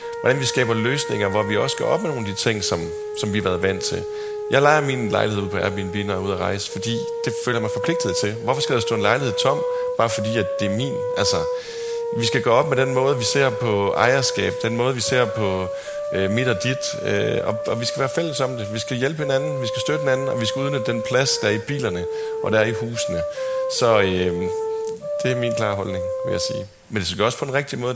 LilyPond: \new Staff \with { instrumentName = "horn" } { \time 4/4 \tempo 4 = 72 ais'2. gis'4~ | gis'1 | ais'4 b'4 ais'4 b'4 | cis''4 b'4 ais'4 b'4~ |
b'2 cis''4 d''4~ | d''2. c''4~ | c''4. ais'8 a'4. d''8 | c''8 ais'8 a'4 d''4 c''4 | }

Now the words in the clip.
hvordan vi skaber løsninger, hvor vi også går op med nogle af de ting, som, som vi har været vant til. Jeg leger min lejlighed ud på Airbnb, når jeg er ude at rejse, fordi det føler mig forpligtet til. Hvorfor skal der stå en lejlighed tom, bare fordi at det er min? Altså, vi skal gå op med den måde, vi ser på ejerskab, den måde, vi ser på øh, mit og dit, øh, og, og vi skal være fælles om det. Vi skal hjælpe hinanden, vi skal støtte hinanden, og vi skal udnytte den plads, der er i bilerne, og der er i husene. Så øh, det er min klare holdning, vil jeg sige. Men det skal gøres på en rigtig måde.